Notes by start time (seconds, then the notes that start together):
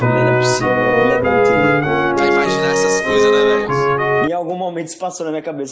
0.00 B2 D#4 F#4 B4
0.60 B3 F#4 B4 D#5
0.91 A#3
1.22 G#3 G#4 F5
1.54 D3
1.82 A#3 C#4 F4 F#5
2.15 G#3 F5
2.44 F#3 A#4 D#5
3.02 G#3 C4 G#4
3.67 C#3 F4 C#5
3.97 F#4 D#5